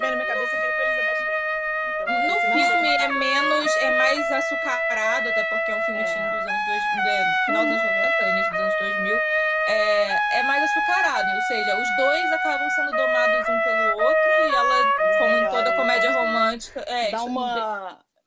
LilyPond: \new Staff \with { instrumentName = "trumpet" } { \time 4/4 \tempo 4 = 116 dis''1 | f''2 cis''4 dis''4 | e''1~ | e''8 gis''4 fis''4 e''4.~ |
e''8 dis''2. gis''8~ | gis''4. fis''2~ fis''8~ | fis''4 dis''4 e''4 dis''4 | cis''4 dis''4 e''2 | }